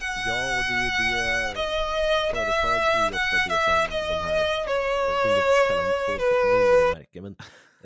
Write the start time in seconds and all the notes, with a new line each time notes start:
0.00 F#5
1.55 D#5
2.34 E5
3.12 F#5
3.48 E5
3.90 D#5
4.66 C#5
6.18 B4